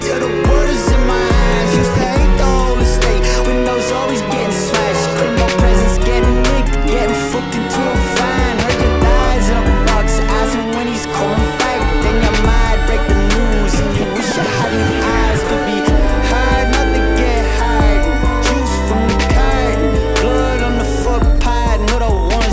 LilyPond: <<
  \new Staff \with { instrumentName = "violin" } { \time 4/4 \tempo 4 = 90 cis''1 | dis''2. cis''4~ | cis''4 dis''4 f''4 fis''4~ | fis''4 d''4 e''2 |
fis''1~ | fis''4 g''2 fis''4 | g''2 fis''2 | e''2 fis''2 | }
  \new Staff \with { instrumentName = "violin" } { \time 4/4 gis'4 ais'4 b'4 ais'4 | b'1 | ais'4 b'8 ais'8 gis'4 ais'4~ | ais'4 fis'4 b'4 a'4~ |
a'1~ | a'4 b'4 a'2 | b'4 a'2 b'4~ | b'4 a'2. | }
  \new Staff \with { instrumentName = "viola" } { \time 4/4 f'4. fis'8 gis'4 fis'4~ | fis'2 gis'2 | fis'2 cis'2~ | cis'4 d'2 cis'4 |
d'1~ | d'2 e'4 d'4~ | d'4 e'4 d'2~ | d'4 cis'4 d'4 cis'4 | }
  \new Staff \with { instrumentName = "cello" } { \time 4/4 cis'8 c'8 ais4 f4 fis4 | b4. ais8 gis8 fis8 e4 | fis4 b,4 cis4 fis4~ | fis4 b8 a8 g4 a4 |
d2. d'4 | cis'4 b4 cis'4 d'4 | b4 cis'4 d'4 b4 | g4 a4 d2 | }
>>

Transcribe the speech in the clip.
till the word is in my hands. Used to hate the whole estate, windows always getting smashed. Crimbo presents getting nicked, getting fucked into a van. Heard your dies in a box, asking when he's coming back. Then you're mad, break the news, and you wish you hadn't asked. Could be hard not to get hardened. Juice from the carton, blood on the footpad, another one